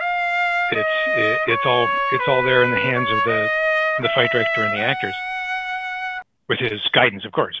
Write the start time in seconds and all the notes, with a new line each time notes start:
0.00 F5
0.74 D#5
1.48 C#5
2.19 B4
2.94 C#5
3.27 D#5
4.03 E5
4.75 F#5